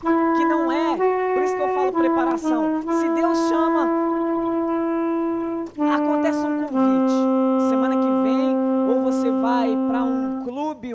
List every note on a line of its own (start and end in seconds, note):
0.03 0.96 E4
0.96 1.90 F#4
1.90 2.38 E4
2.40 2.83 D#4
2.83 5.69 E4
5.75 6.69 D4
6.69 10.49 C4